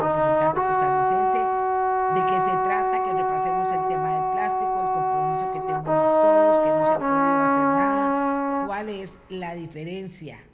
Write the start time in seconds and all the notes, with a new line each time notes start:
0.00 D#4
0.55 F#4
5.86 D#4
6.99 C#4